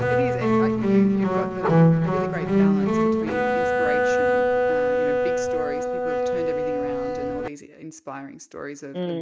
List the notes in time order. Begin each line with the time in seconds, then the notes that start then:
0.00 B3
0.41 A3
0.82 G3
1.23 F#3
1.68 E3
2.05 F#3
2.47 G3
2.86 A3
3.29 B3